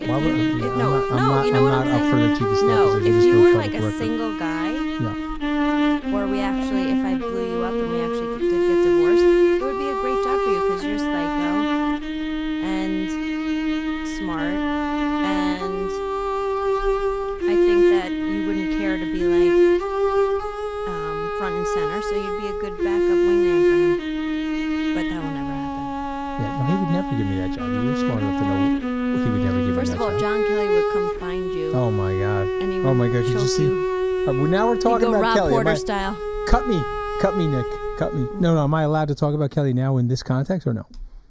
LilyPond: \new Staff \with { instrumentName = "viola" } { \time 4/4 \tempo 4 = 50 dis'8 g'8 gis'8 d'8 g'8 f'8 dis'4~ | dis'8 d'8 c'4 ais4 f'4 | g'4 d'4 dis'2 | d'4 g'4. f'8 dis'4 |
f'8 g'8 gis'2 f'4 | dis'4 cis'2 b8 cis'8 | b4 gis'4 fis'2~ | fis'2 gis'2 | }